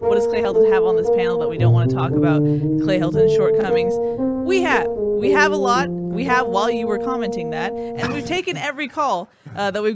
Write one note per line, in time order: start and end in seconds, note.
0.01 0.52 A#3
0.52 1.04 A3
1.04 1.56 A#3
1.58 1.83 A#2
1.83 2.09 C3
2.10 2.59 D3
2.59 3.12 D#3
3.13 3.65 A3
3.67 4.17 A#3
4.17 4.70 C4
4.71 4.96 A#3
4.96 5.22 G#3
5.22 5.74 G3
5.74 6.26 F3
6.26 8.34 A#3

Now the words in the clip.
What does Clay Helton have on this panel that we don't want to talk about Clay Helton's shortcomings?" We have. We have a lot. We have while you were commenting that, and we've taken every call uh, that we've